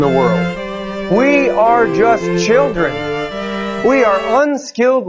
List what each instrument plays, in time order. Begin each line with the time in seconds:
0.00 cello F3, viola A4, violin C5 F5
0.54 cello G3, viola G4, violin D5
1.11 viola F4, violin B4
1.64 cello C3, viola E4, violin G4 C5
2.18 cello F3, viola F4, violin A4
2.47 cello E3, viola G4
2.75 cello D3, viola A4, violin D5 F5
3.30 cello G3, viola A#4, violin E5
3.84 cello A3, viola A4, violin C#5
4.10 viola G4